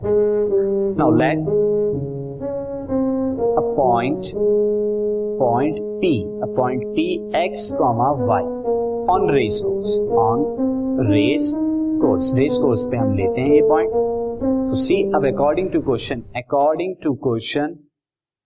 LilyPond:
\new Staff \with { instrumentName = "tuba" } { \time 4/4 \tempo 4 = 125 gis4 g4 dis4 gis4 | cis4 cis'4 c'4 ais4 | fis4 gis2.~ | gis1 |
cis'4 b4 ais4 gis4 | g8 gis8 ais4 c'4 d'4 | dis'4 c'4 b4 c'8 ais8 | a4 ais4 c'4 g4 | }